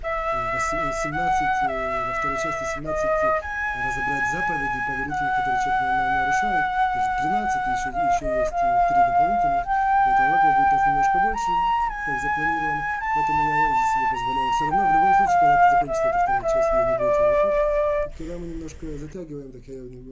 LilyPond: \new Staff \with { instrumentName = "flute" } { \time 4/4 \tempo 4 = 106 e''2 fis''4 e''4~ | e''4 dis''4 gis''2~ | gis''4 fis''2.~ | fis''2 f''8 dis''8 f''4~ |
f''4 g''2. | ais''4 gis''2 a''4~ | a''4 ais''4 g''4 f''4 | e''8 f''16 g''16 e''4 d''2 | }